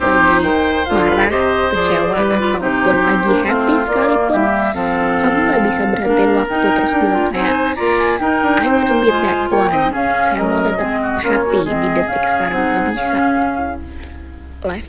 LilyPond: <<
  \new Staff \with { instrumentName = "flute" } { \time 4/4 \tempo 4 = 139 c''4 g''4 f''4 dis''4 | d''2 c''2~ | c''4 d''4 e''4 f''4~ | f''2. g''4~ |
g''4 gis''4 ais''8 gis''8 g''4~ | g''4 gis''4 g''4 f''4 | dis''2 cis''4 dis''4 | f''4 fis''4 f''2 | }
  \new Staff \with { instrumentName = "oboe" } { \time 4/4 g'4 c''4. b'8 c''4~ | c''4 b'4 g'2 | f'2 g'4 a'4~ | a'2 ais'2~ |
ais'4 c''4 d''4 ais'4 | c''2 cis''8 dis''8 gis'4 | ais'4 gis'8 fis'8 f'8 cis'8 gis'4~ | gis'1 | }
  \new Staff \with { instrumentName = "clarinet" } { \time 4/4 dis'2 f'4 g'4 | gis'4 g'8 f'8 dis'4. d'8 | c'4 ais2 c'4~ | c'2 d'4 dis'4~ |
dis'8 f'8 dis'4 f'4 dis'4~ | dis'4 f'4. dis'8 cis'4~ | cis'4 c'4 cis'8 fis'8 c'4 | cis'4 dis'4 cis'2 | }
  \new Staff \with { instrumentName = "bassoon" } { \time 4/4 c'4 dis4 d4 c4 | f4 g4 c4 c'8 ais8 | a4 ais4 g4 f4~ | f2 ais4 dis'4 |
d'4 c'4 ais4 dis'8 d'8 | c'8 ais8 gis4 ais8 c'8 cis'4 | fis4 gis4 ais4 gis4 | cis'4 c'4 cis'2 | }
>>